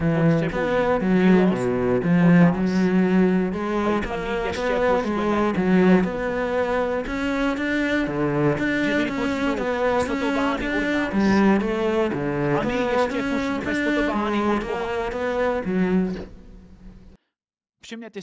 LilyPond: \new Staff \with { instrumentName = "cello" } { \time 4/4 \tempo 4 = 119 e4 b4 fis4 b,4 | f4 fis2 gis4 | ais4 b4 gis4 fis4 | b2 cis'4 d'4 |
d4 d'4 cis'4 b4 | cis'4 d'4 g4 a4 | d4 b4 cis'4 d'4 | gis4 ais4 b4 fis4 | }